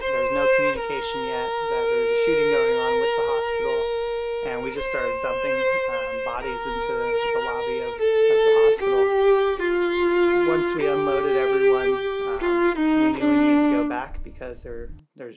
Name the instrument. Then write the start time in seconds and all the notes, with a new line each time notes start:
violin
0.00 C5
0.75 A#4
4.76 C5
6.40 A#4
7.98 A4
8.80 G4
9.59 F4
10.80 G4
12.40 F4
12.76 D#4
13.20 D4